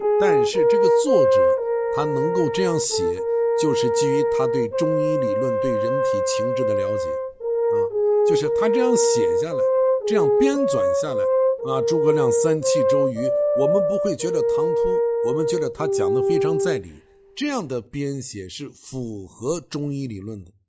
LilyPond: \new Staff \with { instrumentName = "horn" } { \time 4/4 \tempo 4 = 114 gis'4 ais'4 c''4 ais'4~ | ais'4. a'8 ais'2~ | ais'4 c''2.~ | c''2 ais'4 gis'4 |
ais'2 c''4 gis'4 | cis''4 c''4 ais'2 | c''4 d''2 ais'4~ | ais'2 g'2 | }